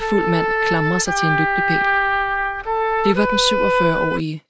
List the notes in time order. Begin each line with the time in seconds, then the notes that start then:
0.00 A4
1.05 G4
2.65 A4
3.15 B4